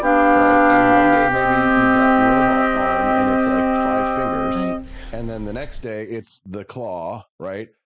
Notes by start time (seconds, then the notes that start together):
0.00 B3 D4 G4 F5
1.31 C4 D#5